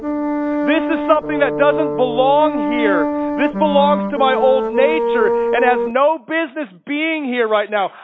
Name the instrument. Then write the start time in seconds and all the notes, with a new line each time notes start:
bassoon
0.00 D4
1.21 D3
2.35 D4
3.52 G3
4.14 A3
4.72 A#3